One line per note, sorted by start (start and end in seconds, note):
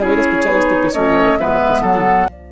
0.00 0.45 C#4
0.00 0.46 E4
0.00 0.91 G#4
0.00 0.93 C#5
0.45 0.91 B3
0.45 0.93 D#4
0.93 1.39 A3
0.93 1.38 C#4
0.93 1.38 C#5
0.93 1.37 D#5
1.37 1.83 G#3
1.37 2.28 B3
1.37 1.81 B4
1.37 1.83 E5
1.81 2.28 F#3
1.81 2.27 A4
1.81 2.28 F#5